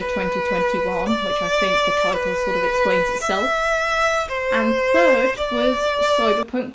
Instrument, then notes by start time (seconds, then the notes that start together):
violin
0.00 B4
1.06 D5
2.13 B4
3.20 E5
4.28 C5
5.37 D5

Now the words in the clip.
2021, which I think the title sort of explains itself and third was Cyberpunk